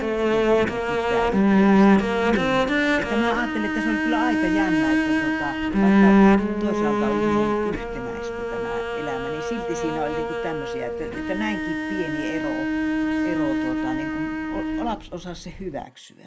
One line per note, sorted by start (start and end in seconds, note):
0.00 0.67 A3
0.68 1.32 A#3
1.32 1.99 G3
1.99 2.33 A#3
2.36 2.68 C4
2.68 3.02 D4
3.02 3.35 A#3
3.35 5.71 D#4
5.73 6.38 G3
6.38 7.73 G#3
7.75 11.12 A#3
11.13 14.84 D#4